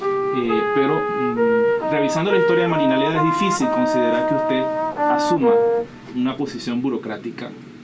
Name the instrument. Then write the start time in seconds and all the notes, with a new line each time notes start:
trombone
0.00 G4
0.48 G#4
1.36 A#4
1.80 D#4
2.29 A#4
2.69 D#4
3.15 F4
3.61 D#4
4.96 D4
5.40 A#3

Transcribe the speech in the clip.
Eh, pero mm, revisando la historia de Marinaleda es difícil considerar que usted asuma una posición burocrática